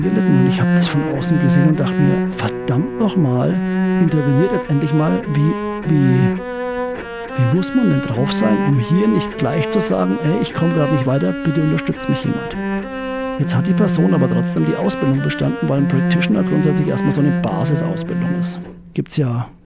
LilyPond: \new Staff \with { instrumentName = "cello" } { \time 4/4 \tempo 4 = 103 fis4 f8 dis8 f4 fis4 | b,2 fis4 b4 | ais4 gis4 fis4 b4 | ais8 c'8 cis'4 g4 gis4 |
a4 ais4 c'4 cis'4~ | cis'8 c'8 ais8 g8 c'4 f4~ | f4 ais8 c'8 d'8 ais8 f4 | fis4 g8 f8 e4 f4 | }